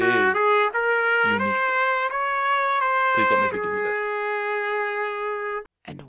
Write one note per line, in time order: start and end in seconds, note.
0.00 0.34 F#4
0.34 0.69 G#4
0.73 1.39 A#4
1.39 2.09 C5
2.10 2.80 C#5
2.80 3.51 C5
3.52 5.63 G#4